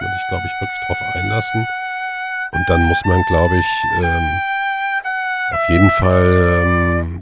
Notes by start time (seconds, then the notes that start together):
0.00 F#5
2.52 G5
3.03 A5
4.01 G5
5.04 F#5
5.52 E5
6.03 D5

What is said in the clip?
man sich, glaube ich, wirklich drauf einlassen. Und dann muss man, glaube ich, ähm, auf jeden Fall ähm,